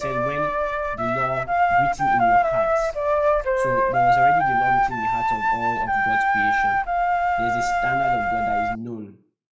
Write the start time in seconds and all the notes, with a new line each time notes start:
0.00 D5
0.97 E5
1.46 F5
1.98 G5
2.19 F5
2.43 E5
2.94 D5
3.44 C5
3.93 F5
4.39 G5
4.90 A5
5.86 G5
6.85 F5